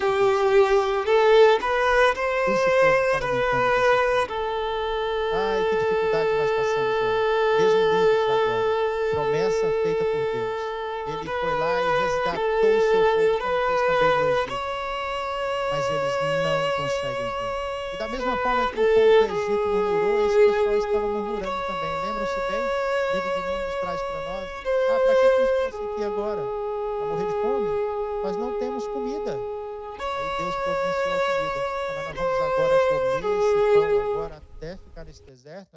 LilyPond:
\new Staff \with { instrumentName = "violin" } { \time 4/4 \tempo 4 = 56 g'4 a'8 b'8 c''4 b'4 | a'1~ | a'2~ a'8 b'4 a'8~ | a'8 b'4 cis''2~ cis''8~ |
cis''4 b'8 a'8 gis'2 | cis''2. c''4 | gis'1 | cis''2 c''4 gis'4 | }